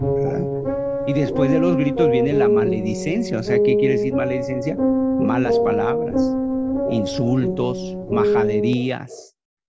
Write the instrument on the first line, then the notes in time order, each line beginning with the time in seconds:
tuba
0.00 C#3
0.64 C#4
1.34 C4
1.96 A#3
2.30 G#3
2.63 F#3
3.45 G#3
4.11 C#4
4.78 C4
5.45 A#3
6.12 C4
6.74 C#4
7.41 F#3
8.09 G#3